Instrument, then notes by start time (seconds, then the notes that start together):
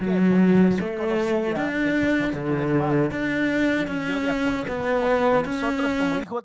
cello
0.00 F#3
0.80 A3
1.56 D4
2.33 D3
3.11 D4
3.87 C#4
4.68 B3
5.44 C#4